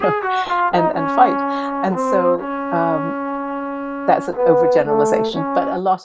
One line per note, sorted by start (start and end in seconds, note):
0.00 0.22 G#4
0.22 0.46 F#4
0.48 0.72 F4
0.74 0.94 D#4
0.94 1.90 C#4
1.93 2.38 C4
2.38 4.32 C#4
4.35 4.84 B3
4.84 5.32 A3
5.32 5.80 C#4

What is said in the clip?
know and and fight. And so um, that's an overgeneralization. But a lot